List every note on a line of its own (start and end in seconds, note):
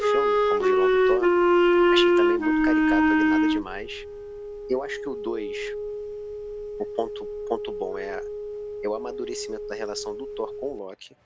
0.00 0.59 G#4
0.59 1.19 F#4
1.20 2.38 F4
2.38 3.58 D#4
3.58 10.78 G#4